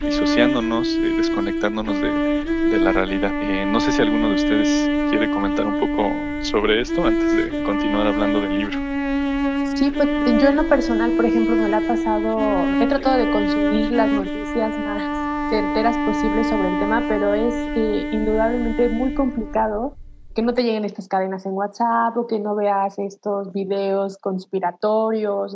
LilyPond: \new Staff \with { instrumentName = "viola" } { \time 4/4 \tempo 4 = 98 d'4 e'2 d'4 | e'4 d'2.~ | d'2.~ d'16 e'8.~ | e'16 d'2 cis'4.~ cis'16~ |
cis'16 d'4 e'2~ e'8.~ | e'16 cis'4 d'4. cis'8 d'8.~ | d'1~ | d'1 | }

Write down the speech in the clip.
disociándonos, eh, desconectándonos de, la realidad. Eh, no sé si alguno de ustedes quiere comentar un poco sobre esto antes de continuar hablando del libro. Sí, pues yo en lo personal, por ejemplo, me la ha pasado, he tratado de consumir las noticias más certeras posibles sobre el tema, pero es eh, indudablemente muy complicado que no te lleguen estas cadenas en WhatsApp o que no veas estos videos conspiratorios,